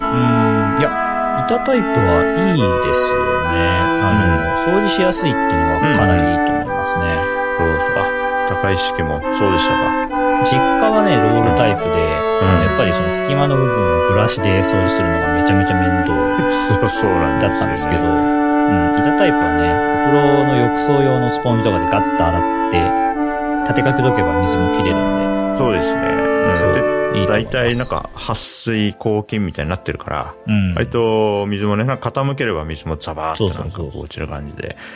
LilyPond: <<
  \new Staff \with { instrumentName = "flute" } { \time 4/4 \tempo 4 = 70 a'4 e''2 dis''4 | g''2 a''4 fis''8. g''16~ | g''2~ g''8. a''4 g''16~ | g''8. fis''4 e''2 d''16~ |
d''8. e''4 fis''4 g''4~ g''16~ | g''8. fis''2.~ fis''16~ | fis''4 a''4. g''8 fis''4~ | fis''4 e''4. d''4. | }
  \new Staff \with { instrumentName = "oboe" } { \time 4/4 e'2 a'4 b'4~ | b'2 a'4.~ a'16 g'16~ | g'2~ g'8. c''4 b'16~ | b'8. a'8 b'8 cis''2 b'16~ |
b'8. a'2 b'4 a'16~ | a'1~ | a'1 | b'2 a'2 | }
  \new Staff \with { instrumentName = "clarinet" } { \time 4/4 cis'4 b4 cis'4 fis'4 | e'2~ e'8. d'4~ d'16~ | d'2~ d'8. dis'4 d'16~ | d'16 e'8 fis'8 e8 a'4 fis'4~ fis'16~ |
fis'8. e'4 d'2 e'16~ | e'8. d'2.~ d'16~ | d'4 e'8 d'8 e'4 d'4~ | d'2 cis'4 fis'4 | }
  \new Staff \with { instrumentName = "bassoon" } { \time 4/4 a4 gis4 a4 b4 | e4 e'4 cis'8. d'4 b16~ | b2~ b8. c'4 b16~ | b16 cis'8 d'4 a4 fis4 b16~ |
b8. cis'4 d'8 cis'8 b4 cis'16~ | cis'8. d'2 d4~ d16~ | d4 cis'2 d'8 cis'8 | b8 a8 g4 a4 d4 | }
>>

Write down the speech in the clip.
うん。いや、板タイプはいいですよね。あの、うん掃除しやすいっていうのがかなりいいと思いますね。そうそう。あ、高い式もそうでしたか。実家はね、ロールタイプで、うんあのやっぱりその隙間の部分をブラシで掃除するのがめちゃめちゃ面倒そう、そうなんだっ。たんですけど、うん、板タイプはね、お風呂の浴槽用のスポンジとかでガッと洗って、立てかけとけば水も切れるんで、そうですね。うん。で、いい。大体なん、か、撥水抗菌みたいになってるから、うん、割と水もね、なんか傾ければ水もザバーっとなんか落ちる感じで。